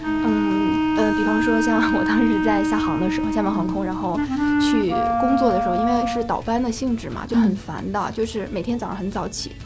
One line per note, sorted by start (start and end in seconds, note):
0.00 4.13 D#4
4.13 4.25 D4
4.27 4.36 C4
4.36 4.84 D4
4.87 6.33 A#3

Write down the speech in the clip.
嗯呃，比方说像我当时在厦航的时候，厦门航空，然后去工作的时候，因为是倒班的性质嘛，就很嗯烦的，就是每天早上很早起。